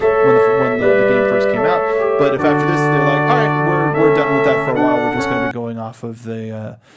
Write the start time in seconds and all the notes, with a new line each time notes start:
0.00 A3 A4 C#5 E5
0.79 G3 B4 D5
1.55 A3 A4 C#5
1.99 G4
2.36 D3 F#4 A4 D5
3.93 A3 C#4 E5
4.74 D4 F#5
5.16 C#4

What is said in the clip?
when the when the, the game first came out. But if after this they're like, all right, we're we're done with that for a while. We're just going to be going off of the uh,